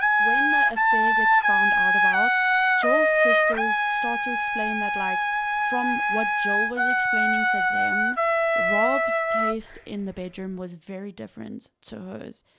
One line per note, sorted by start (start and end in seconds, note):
0.00 0.71 G#5
0.75 1.42 A5
1.42 2.13 G#5
2.13 2.82 F#5
2.82 3.53 D#5
3.56 6.74 G#5
6.75 8.16 F#5
8.16 9.57 E5